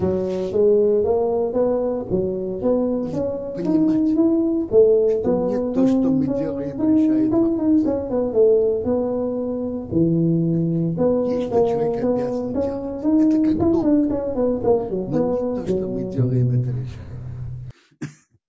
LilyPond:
\new Staff \with { instrumentName = "tuba" } { \time 4/4 \tempo 4 = 115 fis4 gis4 ais4 b4 | fis4 b4 cis'4 dis'4 | e'4 a4 b4 c'4 | cis'4 dis'4 e'8 dis'8 cis'8 b8 |
a4 b2 e4~ | e4 b4 ais4 b4 | cis'4 dis'4 e'8 d'8 cis'8 b8 | ais8 fis8 b4 fis4 b,4 | }